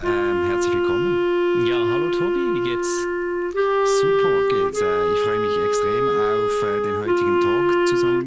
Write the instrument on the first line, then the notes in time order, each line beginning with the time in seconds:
clarinet
0.02 F4
3.53 G4
4.72 G#4
7.05 F4